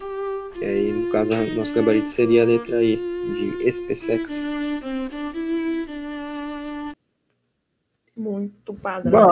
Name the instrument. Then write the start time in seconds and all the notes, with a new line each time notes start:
viola
0.00 G4
0.54 F4
1.32 D#4
1.59 D4
2.17 A#3
2.66 F4
4.02 E4
4.28 D4
4.81 C4
5.11 D4
5.34 E4
5.87 D4